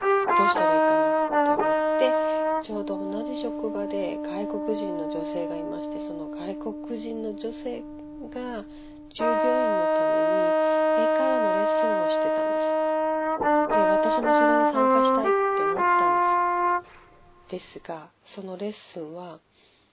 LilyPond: \new Staff \with { instrumentName = "trombone" } { \time 4/4 \tempo 4 = 114 g'8 f'8 dis'4. d'8 dis'4~ | dis'4 d'2.~ | d'1~ | d'1~ |
d'4. dis'2~ dis'8~ | dis'1~ | dis'4. d'8 dis'4 d'4 | c'4 g'4 f'2 | }